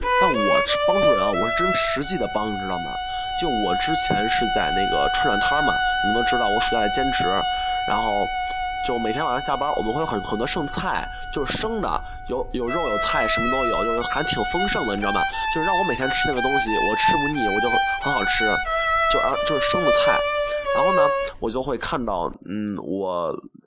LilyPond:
\new Staff \with { instrumentName = "violin" } { \time 4/4 \tempo 4 = 90 b'8 cis''8 d''4 e''4 fis''4~ | fis''1~ | fis''1~ | fis''1~ |
fis''2. e''4~ | e''4 fis''4. g''8 a''4 | fis''8 g''8 a''4 g''4 fis''4 | e''4 d''2 cis''4 | }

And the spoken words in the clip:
但我是帮助人啊，我是真实际的帮，你知道吗？就我之前是在那个串串摊嘛，你们都知道，我暑假在兼职，然后就每天晚上下班，我们会有很很多剩菜，就是生的，有有肉有菜，什么都有，就是还挺丰盛的，你知道吗？就是让我每天吃那个东西，我吃不腻，我就很好吃，就而就是生的菜，然后呢，我就会看到，嗯，我。